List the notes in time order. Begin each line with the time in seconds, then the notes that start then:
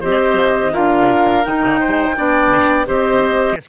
0.00 C4 G4 C5 D#5
0.71 D4 F4 A#4 F5
1.44 D#4 G5
1.79 C5
2.15 B3 D4 D5
2.85 C4 G4 C5 D#5